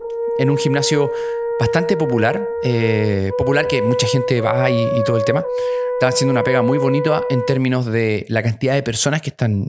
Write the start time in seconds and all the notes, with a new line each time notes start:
0.00 A#4
3.27 B4
4.36 C#5
5.42 B4